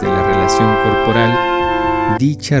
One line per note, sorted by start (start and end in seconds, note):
0.00 1.09 E4
0.00 1.11 G4
0.00 2.17 C5
0.00 1.11 G5
1.11 1.66 F4
1.11 2.17 F4
1.11 2.17 A5
1.66 2.17 E4